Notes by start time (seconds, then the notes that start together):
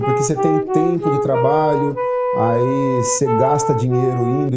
0.00 G#4
0.34 G4
0.64 F#4
0.99 G#4
1.29 A#4
1.94 B4
3.21 A4
3.85 F#4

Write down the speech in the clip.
porque você tem tempo de trabalho, aí você gasta dinheiro indo